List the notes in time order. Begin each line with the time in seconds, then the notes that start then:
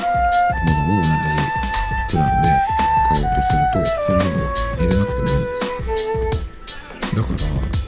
0.00 F5
0.52 A5
2.14 G5
2.65 A5
3.21 F#5
3.74 E5
3.96 D5
4.23 C#5
4.76 B4
5.86 A4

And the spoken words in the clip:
ものを同じプランで買おうとするとそんなのは入れなくてもいいんですよ。だから